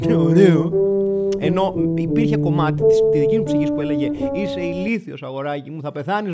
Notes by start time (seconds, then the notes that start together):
0.00 E3
0.70 G3
1.42 F#3
1.74 E3
2.07 D3
2.80 A3
3.46 D4
4.19 C#4